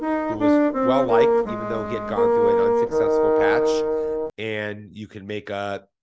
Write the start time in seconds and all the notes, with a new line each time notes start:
0.00 D#4
0.39 D4
0.72 C4
1.07 A#3
1.45 G#3
2.15 A#3
2.90 D#3